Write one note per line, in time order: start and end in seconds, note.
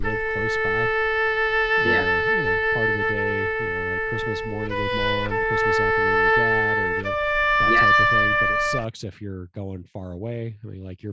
0.03 4.69 A4
4.69 5.28 B4
5.29 7.04 A4
7.04 8.80 D5